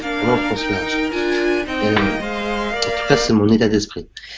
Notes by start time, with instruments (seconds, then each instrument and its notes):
0.00 cello A#3, viola D4, violin A#4 F5
0.55 viola D#4, cello D#4, violin G5
1.11 cello D4, viola F4, violin G#5
1.64 cello C4, viola D#4, violin D#5 G5
1.92 cello A#3
2.20 cello G#3, viola C5, violin F5
2.71 cello A#3, viola A#4, violin D5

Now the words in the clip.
vraiment au sens large. Euh, en tout cas, c'est mon état d'esprit.